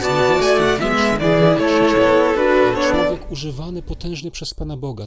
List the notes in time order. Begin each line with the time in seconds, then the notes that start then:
0.00 B3 F#4 D5 A5
0.39 A3 G#5
0.58 F#5
0.79 G#3 B3 E5
1.19 E3 E4 G#4 D5
1.57 A3 A4 C#5
1.97 B3
2.35 D4 F#4 B4
2.73 B3 D4 C#5
2.93 D5